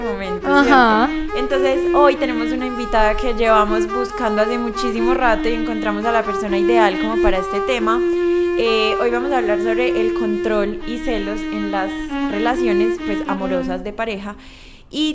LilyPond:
\new Staff \with { instrumentName = "viola" } { \time 4/4 \tempo 4 = 139 ais'8 gis'8 fis'8 f'8 dis'4 gis'8 fis'8 | f'4 dis'4 gis'2 | g'8 f'8 g'8 gis'4. g'8 f'8 | dis'2 gis'8 g'8 f'4 |
dis'8 f'8 g'4 f'2 | g'4 f'2.~ | f'4 dis'2. | cis'8 dis'8 f'4 dis'8. cis'16 c'4 | }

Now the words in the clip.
momento. Ajá. Entonces, hoy tenemos una invitada que llevamos buscando hace muchísimo rato y encontramos a la persona ideal como para este tema. Eh, hoy vamos a hablar sobre el control y celos en las relaciones pues amorosas de pareja y